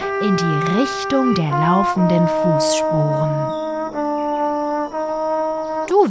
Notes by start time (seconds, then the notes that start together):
0.00 G4
1.50 F4
1.96 D#4
3.92 D4
4.90 D#4